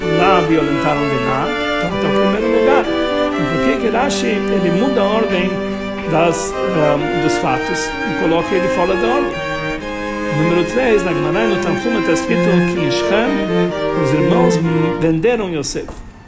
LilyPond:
<<
  \new Staff \with { instrumentName = "violin" } { \time 4/4 \tempo 4 = 127 d''4 e''2 f''4 | d''4 c''4 d''4 e''4 | d''1~ | d''4.~ d''16 dis''4 f''4 g''16~ |
g''4.~ g''16 gis''2 g''16~ | g''8. gis''2.~ gis''16 | g''2 gis''4 d''4 | dis''4 d''8 c''4. ais'4 | }
  \new Staff \with { instrumentName = "violin" } { \time 4/4 a'4. b'8 cis''4 d''4 | b'4 a'4 g'2~ | g'1~ | g'8. b'4 c''4 ais'4~ ais'16~ |
ais'4.~ ais'16 c''4 cis''4~ cis''16~ | cis''8. c''2~ c''16 cis''4~ | cis''4 c''2 ais'4~ | ais'8 a'8 ais'4. a'8 f'4 | }
  \new Staff \with { instrumentName = "viola" } { \time 4/4 fis'4 e'4 a'2 | g'4 e'8 f'8 e'8 d'4 c'8 | b1~ | b8. g'2 f'4 dis'16~ |
dis'2~ dis'8. f'4 dis'16~ | dis'2. f'4~ | f'4 e'4 f'2 | dis'8 f'8 g'4 f'8. dis'16 d'4 | }
  \new Staff \with { instrumentName = "cello" } { \time 4/4 d'4 cis'4 a4 d'4 | g4 a4 b4 c'4 | g1~ | g4.~ g16 c'4 d'4 dis'16~ |
dis'8. cis'4 c'4 ais4 dis16~ | dis8. gis2~ gis16 cis'8 c'8 | ais8 g8 c'4 f4 ais8 a8 | g8 f8 dis4 f4 ais,4 | }
>>